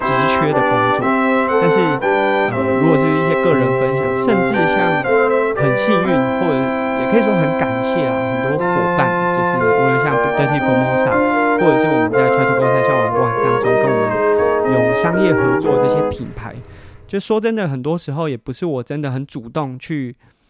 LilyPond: <<
  \new Staff \with { instrumentName = "trumpet" } { \time 4/4 \tempo 4 = 119 c''4 d''4 e''4 fis''4 | g''4 e''2.~ | e''8 f''8 g''4 f''8 e''8 d''4 | g''1~ |
g''4 a''2 f''4 | g''2 f''4 g''4 | f''4 dis''4 cis''4 dis''8 cis''8 | c''8 cis''8 dis''4 ais'4 gis'4 | }
  \new Staff \with { instrumentName = "horn" } { \time 4/4 g'2. a'4 | b'4 g'2.~ | g'2 c''4 b'4 | c''1~ |
c''1 | d''4 c''4. ais'4. | c''2 ais'2 | gis'2 g'4 dis'4 | }
  \new Staff \with { instrumentName = "trombone" } { \time 4/4 e'4 d'4 c'2 | d'4 c'2.~ | c'4 d'4 c'4 g'4 | e'1~ |
e'4 f'2.~ | f'8 dis'16 d'16 dis'4 f'4 dis'4 | c'4 f'2 dis'4~ | dis'2~ dis'8 cis'8 b4 | }
  \new Staff \with { instrumentName = "tuba" } { \time 4/4 c'4 b4 c'4 a4 | g4 c'2 c4 | c'4 b4 a4 g4 | c'1~ |
c'4 f2 a4 | ais4 c'4 d'4 dis'4 | a2 ais8 gis8 g4 | gis8 ais8 c'8 cis'8 dis'8 dis8 gis4 | }
>>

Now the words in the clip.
职缺的工作。但是呃，如果是一些个人分享，甚至像。很幸运，或者也可以说很感谢啦。很多伙伴，就是无论像 Dirty Formosa，或者是我们在 Try to go 三项玩不玩当中，跟我们 有商业合作这些品牌，就说真的，很多时候也不是我真的很主动去